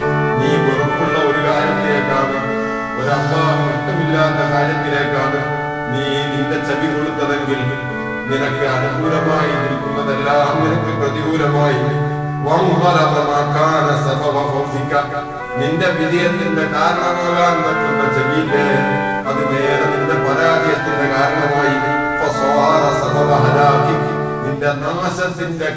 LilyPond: <<
  \new Staff \with { instrumentName = "trumpet" } { \time 4/4 \tempo 4 = 78 d''2 e''2 | fis''1~ | fis''2~ fis''8. e''4 d''16~ | d''8. cis''2 d''4~ d''16~ |
d''1~ | d''2 e''4 f''4 | g''4 e''4. f''8 g''4 | f''4 e''4 d''2 | }
  \new Staff \with { instrumentName = "trumpet" } { \time 4/4 fis'8 g'8 a'4 b'4 a'4~ | a'1~ | a'4.~ a'16 b'2 gis'16~ | gis'8. a'2.~ a'16~ |
a'1 | b'2 c''2 | b'4 c''8 g'4. a'4~ | a'4. g'8 fis'2 | }
  \new Staff \with { instrumentName = "trombone" } { \time 4/4 a4 d'2 cis'4 | d'1~ | d'2~ d'8. e'4~ e'16~ | e'2~ e'8. fis'4~ fis'16~ |
fis'1~ | fis'4 g'2 a'4 | d'4 c'8 d'8 e'2 | d'4 cis'4 a2 | }
  \new Staff \with { instrumentName = "double bass" } { \time 4/4 d8 e8 fis4 g4 a4 | d2.~ d8. d'16~ | d'4~ d'16 cis'8 b8 a8 gis4 e16~ | e8. a4 a,4 d4~ d16~ |
d2. d'4 | b4 g4 c'8 b8 a4 | g4 a8 b8 c'4 cis'4 | d'4 a4 d2 | }
>>